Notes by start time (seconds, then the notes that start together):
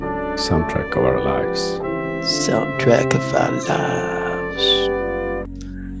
0.00 F#3 D4 A4 D5
0.47 A3
0.88 G3 B3 G4
1.36 F3
1.81 E3 C4 E5
2.26 D3 F4
2.72 C3 G4
3.18 E4
3.62 F3 A4 D5
4.54 G3 B3 G4
4.99 F4